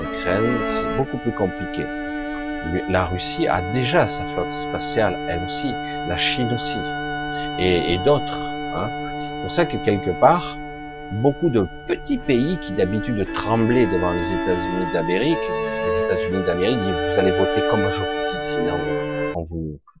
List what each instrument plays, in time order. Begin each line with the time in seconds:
0.00 cello A3, viola C#4, violin A4 E5
1.03 cello D4, viola D4, violin F#5
3.11 cello D3
12.24 cello D4
13.25 cello C#4, viola E4, violin A5
15.27 cello A3, viola A4, violin C#5
16.30 cello D4, violin D5 F#5
18.35 cello D3
18.85 violin C5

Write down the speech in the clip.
L'Ukraine, c'est beaucoup plus compliqué. La Russie a déjà sa flotte spatiale, elle aussi. La Chine aussi, et, d'autres. Hein. C'est pour ça que quelque part, beaucoup de petits pays qui d'habitude tremblaient devant les États-Unis d'Amérique, les États-Unis d'Amérique disent vous allez voter comme je vous dis, sinon on vous,